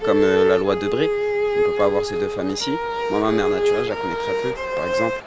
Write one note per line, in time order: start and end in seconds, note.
0.00 0.64 A4
0.64 2.59 G#4
2.59 3.24 A#4
3.25 3.90 G#4
3.90 4.55 A#4
4.56 5.21 C5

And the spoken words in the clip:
comme euh, la loi Debré. On ne peut pas avoir ces deux femmes ici. Moi, ma mère naturelle, je la connais très peu, par exemple.